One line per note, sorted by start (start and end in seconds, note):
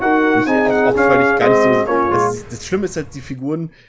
0.00 0.46 D#4
0.00 0.47 F#4
0.00 0.47 A#4
0.00 0.46 F#5
0.46 0.92 C4
0.46 0.93 D#4
0.46 1.63 G#4
0.46 0.69 G#5
0.69 0.93 F#5
0.94 1.40 C#4
0.94 1.40 F5
1.40 1.86 G#3
1.40 1.87 C4
1.40 1.86 D#5
1.63 1.86 F#4
1.86 2.09 A#3
1.86 2.10 C#4
1.86 2.34 F4
1.86 2.32 C#5
2.10 2.33 G#3
2.10 2.34 F4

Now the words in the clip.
Nicht, auch, auch völlig gar nicht so. Also das Schlimme ist halt, die Figuren